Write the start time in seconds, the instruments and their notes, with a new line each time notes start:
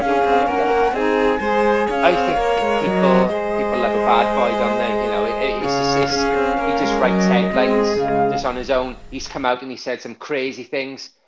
0.00 cello C#4, saxophone C#4, violin G#4, flute F5
0.24 cello C4
0.45 cello A#3, violin A#4, flute F#5
0.92 cello C4, saxophone D#4, violin G#4, flute G#5
1.40 cello G#3, saxophone G#4, violin C5
1.87 cello C#4, violin C#5, flute F5
2.12 cello C4
2.34 cello A#3, saxophone A#4
2.60 cello G#3
2.82 cello F#3, flute D#5
3.26 cello G#3, saxophone G#4, violin C5
5.61 cello C#3, violin C#5, flute F5
6.09 cello C#4, saxophone C#4, violin G#4
6.34 cello C4
6.57 cello A#3, violin A#4
6.82 cello G#3
7.03 cello F#3, flute D#5
7.51 cello G#3, saxophone C4, violin G#4
7.96 cello C#3, saxophone G#3, flute F5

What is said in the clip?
I don't, I don't get it myself. I think people people love a bad boy, don't they? You know, it, it's just it's he just writes headlines just on his own. He's come out and he said some crazy things.